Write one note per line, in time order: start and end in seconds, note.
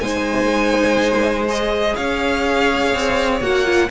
0.00 1.94 G#3
0.00 1.46 D#4
0.00 1.96 C5
0.00 1.45 G#5
1.48 3.41 G#4
1.48 1.95 D#5
1.95 2.93 C#4
1.95 3.89 C#5
1.95 3.40 F5
2.93 3.40 C4
3.40 3.89 A#3
3.40 3.64 F#4
3.40 3.89 F#5
3.64 3.88 F4